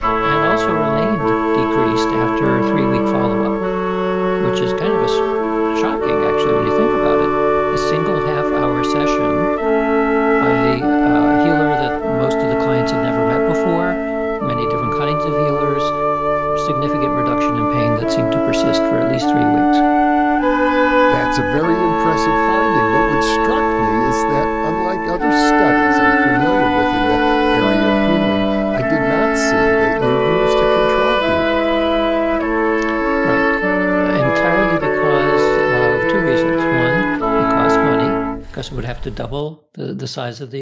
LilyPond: <<
  \new Staff \with { instrumentName = "flute" } { \time 4/4 \tempo 4 = 50 cis''1~ | cis''4 d''2. | e''4 fis''4 e''2 | d''2. e''4 |
fis''4 gis''4 a''2~ | a''4 fis''2 e''4~ | e''4 d''4 e''4 cis''4 | d''4 cis''8 b'4. a'4 | }
  \new Staff \with { instrumentName = "oboe" } { \time 4/4 e'4 a'2.~ | a'1~ | a'1~ | a'1~ |
a'4 b'4 cis''2~ | cis''4 a'4 b'2 | a'4 b'2 a'4~ | a'8 gis'8 a'4. gis'8 e'4 | }
  \new Staff \with { instrumentName = "clarinet" } { \time 4/4 a4 e'2 fis'4 | g'8 e'8 fis'2. | cis'4 d'4 cis'2 | fis'2. e'4 |
d'2 e'2~ | e'4 d'2. | cis'4 fis'4 e'2 | d'8 e'8 fis'4 e'8. d'16 cis'4 | }
  \new Staff \with { instrumentName = "bassoon" } { \time 4/4 a,4 a4 g4 fis4 | a4 d2 d'4 | a4 d'4 a2 | d2 d'4 cis'4 |
d'4 b4 a2~ | a4 d'8 cis'8 b8 a8 g4 | a2 gis4 a8 cis'8 | fis8 e8 d4 e4 a,4 | }
>>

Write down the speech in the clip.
and also remained decreased after a three week follow up, which is kind of a shocking actually when you think about it a single half hour session by a healer that most of the clients had never met before, many different kinds of healers, significant reduction in pain that seemed to persist for at least three weeks. That's a very impressive finding. But what struck me is that unlike other studies I'm familiar with in the area of healing, I did not see that you used a control group. Right uh, entirely because of two reasons. One, it costs money because it would have to double the, the size of the